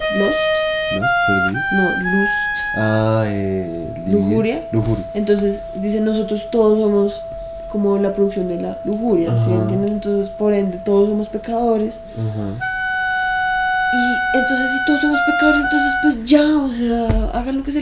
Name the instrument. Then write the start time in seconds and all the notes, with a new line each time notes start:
clarinet
0.00 D#5
1.00 F5
1.53 G5
2.03 G#5
3.02 E5
12.60 F#5
15.11 F5
15.62 F#5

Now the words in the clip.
Lost, ¿Lost? ¿Perdí? no, lust. Ah, eh. ¿Lujuria? Lujuria. Entonces, dice, nosotros todos somos como la producción de la lujuria, ¿sí Ajá. entiendes? Entonces, por ende, todos somos pecadores. Ajá. Y entonces, si todos somos pecadores, entonces, pues ya, o sea, hagan lo que se